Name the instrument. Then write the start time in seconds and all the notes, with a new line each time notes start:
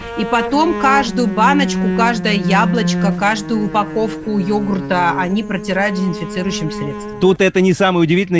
cello
0.00 A#3
0.53 G#3
1.06 F#3
2.13 F3
3.17 D#3
4.23 C#3
5.27 G#3